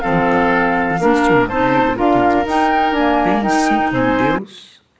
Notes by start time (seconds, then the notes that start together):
0.00 F3 C4 A4 F5
0.98 A#3 D4 A#4
1.47 C4 D#4 C5 A5
1.95 D4 F4 A#4 F5
2.45 D#4 G5
2.91 A#3 D4 G#5
3.42 D#4 G5
3.93 C4 C5 G#5